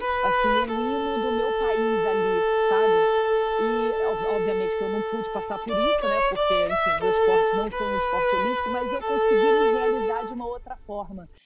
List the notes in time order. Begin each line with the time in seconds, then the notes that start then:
0.00 B4
0.68 A4
5.69 D5
6.01 C#5
6.35 D5
6.68 E5
7.00 A4
7.71 B4
9.00 A4